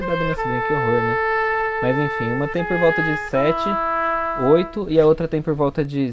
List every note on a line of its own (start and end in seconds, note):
0.00 0.36 C5
0.36 2.56 A4
2.56 3.30 G#4
3.33 4.81 E4